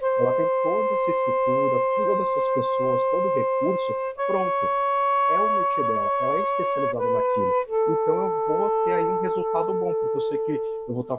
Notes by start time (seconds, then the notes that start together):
0.00 C5
4.15 C#5
6.96 B4
7.65 A4